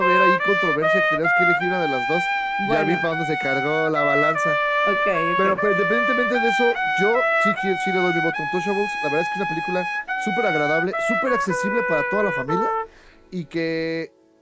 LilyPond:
\new Staff \with { instrumentName = "trumpet" } { \time 4/4 \tempo 4 = 149 c''4 d''4 dis''4 f''4 | g''2.~ g''8. fis''16~ | fis''4.~ fis''16 e''4 d''4~ d''16~ | d''8. cis''4 d''2 g''16~ |
g''8. fis''4 e''4 fis''4~ fis''16~ | fis''8. gis''2.~ gis''16~ | gis''4 fis''2 e''4 | cis''8 b'2~ b'8 a'4 | }